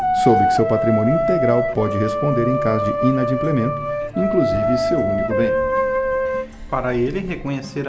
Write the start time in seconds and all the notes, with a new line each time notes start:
0.00 F#5
0.57 E5
1.75 D5
4.13 E5
5.29 C5